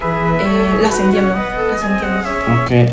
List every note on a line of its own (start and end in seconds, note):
0.00 0.44 E3
0.00 0.45 G#4
0.00 0.44 B4
0.00 0.87 E5
0.44 0.89 A3
0.44 0.69 A4
0.44 0.89 C#5
0.69 0.89 G#4
0.89 1.14 D#4
0.89 1.34 F#4
0.89 1.12 B4
0.89 1.80 F#5
1.14 1.36 C#4
1.14 1.33 C#5
1.33 1.81 B3
1.33 1.55 B4
1.33 2.23 D#5
1.55 1.78 A4
1.80 2.24 C4
1.80 2.69 G#4
1.80 2.03 G#5
2.03 2.24 F#5
2.24 2.69 C#4
2.24 2.69 C#5
2.24 2.69 E5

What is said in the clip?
eh, las entiendo, las entiendo. Ok.